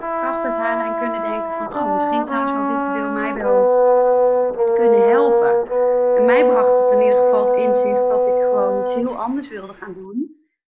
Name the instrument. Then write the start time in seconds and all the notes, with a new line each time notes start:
trombone
0.00 E4
1.70 D4
2.26 C#4
3.40 B3
4.53 A#3
5.66 B3